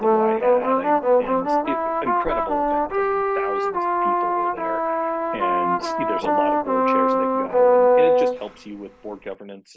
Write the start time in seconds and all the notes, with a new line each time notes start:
0.00 A3
0.40 B3
0.62 C4
0.83 D4
1.02 B3
1.26 C4
1.44 D4
1.64 E4
2.05 F4
2.28 E4
2.48 D4
2.90 G4
3.73 F4
4.56 E4
5.39 F4
5.81 E4
6.25 D4
6.65 C4
7.52 B3